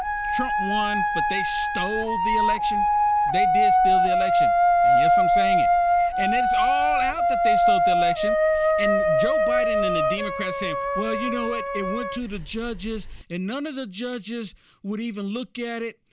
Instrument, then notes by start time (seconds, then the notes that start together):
flute
0.00 G#5
2.05 A#5
2.57 G#5
3.30 F#5
4.06 F5
6.10 F#5
7.16 F5
8.15 D#5
10.17 C#5